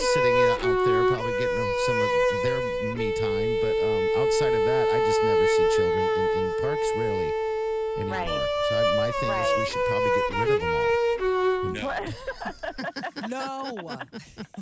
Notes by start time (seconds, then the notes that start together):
0.00 B4
0.62 F#4
1.18 B4
2.97 A4
8.26 D5
9.11 C#5
9.72 B4
10.32 A#4
10.45 G#4
10.59 A#4
11.19 F#4